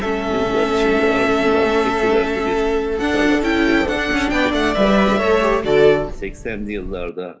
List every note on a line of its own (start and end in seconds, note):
0.00 2.99 A3
0.00 3.01 C#4
0.00 4.31 A4
0.00 2.98 E5
2.98 3.42 D4
2.98 3.43 D4
2.98 3.42 F#5
3.42 3.86 C#4
3.42 3.87 E4
3.42 3.87 G5
3.87 4.75 D4
3.87 4.10 D4
3.87 4.29 F#5
4.11 4.31 C#4
4.29 4.52 B3
4.29 5.18 D5
4.29 4.51 G5
4.52 4.74 A3
4.52 4.74 F#5
4.74 5.20 G3
4.74 5.18 B4
4.74 5.62 E5
5.18 5.64 A3
5.18 5.40 A4
5.18 5.62 C#5
5.41 5.63 G4
5.63 6.08 D3
5.63 6.07 F#4
5.63 6.09 A4
5.63 6.08 D5